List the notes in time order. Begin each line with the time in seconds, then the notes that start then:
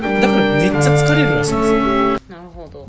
0.00 G3 D4 A#4 G5
0.72 D3 A4 F5
1.46 A3 C#4 E5
1.82 G4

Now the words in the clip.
だからめっちゃ疲れるらしいんですよ。なるほど。